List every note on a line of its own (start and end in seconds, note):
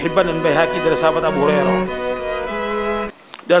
0.00 1.26 B3
0.00 2.48 F#4
0.00 1.23 B4
0.00 1.25 D#5
1.23 1.86 F#3
1.23 1.84 A#4
1.23 1.87 C#5
1.85 2.17 B3
1.85 3.09 B4
1.85 2.46 D#5
2.17 2.48 A#3
2.46 3.10 G#3
2.46 3.10 G#4
2.46 3.07 E5